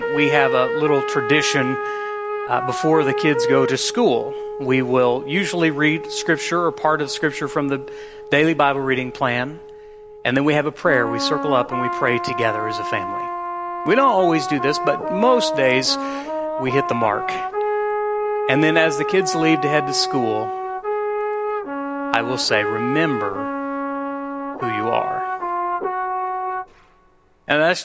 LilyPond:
\new Staff \with { instrumentName = "trombone" } { \time 4/4 \tempo 4 = 72 ais'4 gis'2 fis'8 gis'8 | ais'8 gis'2.~ gis'8~ | gis'1~ | gis'4 cis'4 f'2~ |
f'4 fis'8 f'8 dis'4 cis'8 dis'8 | f'8 fis'8 gis'2 fis'4~ | fis'4 gis'4 cis'4 gis'4 | cis'4. fis'4 f'8 fis'4 | }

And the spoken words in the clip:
we have a little tradition uh, before the kids go to school. We will usually read scripture or part of scripture from the daily Bible reading plan. And then we have a prayer. We circle up and we pray together as a family. We don't always do this, but most days we hit the mark. And then as the kids leave to head to school, I will say, remember who you are. And that's